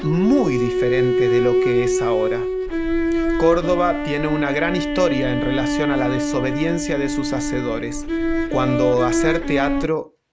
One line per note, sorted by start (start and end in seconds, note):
0.00 2.69 F#4
2.70 3.59 E4
3.61 8.08 D4
8.08 8.50 E4
8.50 8.95 D4
8.98 9.42 E4
9.43 9.86 C#4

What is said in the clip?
muy diferente de lo que es ahora. Córdoba tiene una gran historia en relación a la desobediencia de sus hacedores, cuando hacer teatro